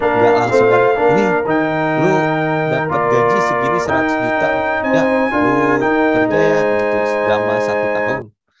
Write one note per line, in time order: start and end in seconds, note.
0.00 0.49 A#3
0.00 0.47 D4
0.00 0.44 A#4
0.00 1.46 F5
0.49 0.98 A3
0.49 0.70 C4
0.49 0.97 C5
0.70 0.94 F4
0.95 1.45 A#3
0.95 1.44 D4
0.95 4.84 A#4
1.45 2.89 D#3
1.45 2.89 D#4
1.45 2.90 G5
2.89 3.85 A#3
2.89 3.86 F4
2.89 3.87 D5
3.87 5.31 D#4
3.87 4.36 D#4
3.87 4.83 G5
4.36 4.82 C#4
4.82 5.30 C4
4.82 5.32 C5
4.82 5.80 G#5
5.31 5.80 D4
5.31 5.79 F4
5.31 6.29 A#4
5.80 8.22 D#4
5.80 6.27 D#4
5.80 6.28 G5
6.27 8.20 G#3
6.27 8.22 C5
6.27 8.22 G#5